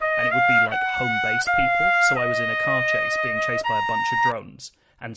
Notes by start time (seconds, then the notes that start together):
0.00 D#5
0.31 F5
0.71 F#5
1.46 F5
2.16 D#5
3.64 A#5